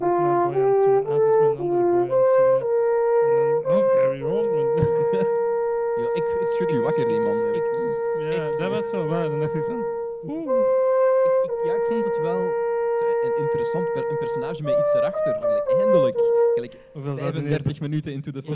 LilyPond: \new Staff \with { instrumentName = "horn" } { \time 4/4 \tempo 4 = 115 f'4 g'4 a'4 f'4 | c''4 ais'2 c''4 | ais'1~ | ais'1~ |
ais'1 | c''2 ais'2~ | ais'1 | d''4 dis''8 d''8 c''4 ais'4 | }